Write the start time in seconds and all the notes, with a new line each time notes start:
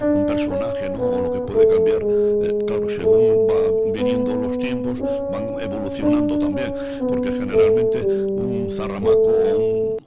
0.00 D4
0.49 C#4
0.99 B3
1.53 A3
1.99 G#3
3.02 A3
3.98 B3
5.00 C#4
6.01 D4
6.51 C#4
7.00 B3
7.52 A3
8.00 G3
9.02 A3